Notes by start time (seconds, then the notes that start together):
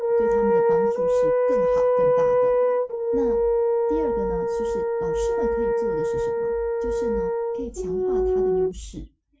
0.00 A#4
0.95 B4
2.89 A#4
7.76 F#4